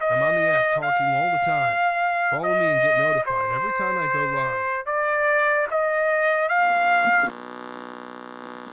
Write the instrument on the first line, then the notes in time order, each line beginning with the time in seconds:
trumpet
0.00 D#5
0.81 F5
2.43 D#5
3.26 C5
4.86 D5
5.70 D#5
6.48 F5